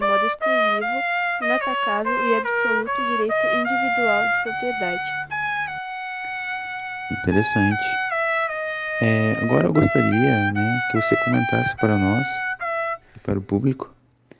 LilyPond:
\new Staff \with { instrumentName = "trumpet" } { \time 4/4 \tempo 4 = 148 d''4 dis''4 f''4. dis''8 | cis''4 c''4 ais'4 cis''4 | dis''4 f''2 fis''4~ | fis''4 gis''4 fis''2~ |
fis''2 gis''4 fis''4 | e''4 dis''2. | e''4 g''4 fis''4 e''4 | g''4 fis''2 e''4 | }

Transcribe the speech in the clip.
modo exclusivo, inatacável e absoluto direito individual de propriedade. Interessante. É, agora eu gostaria né, que você comentasse para nós e para o público